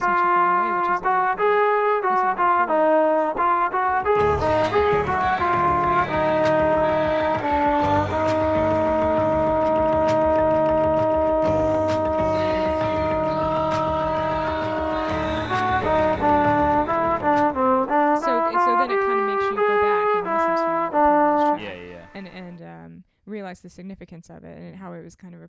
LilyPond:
\new Staff \with { instrumentName = "trombone" } { \time 4/4 \tempo 4 = 89 f'4. fis'8 gis'4 fis'8 f'8 | dis'4 f'8 fis'8 gis'8 dis'8 gis'8 fis'8 | f'4 dis'2 d'4 | dis'1~ |
dis'1~ | dis'2. fis'8 dis'8 | d'4 e'8 d'8 c'8 d'8 e'8 f'8 | g'4 gis'4 e'4 d'4 | }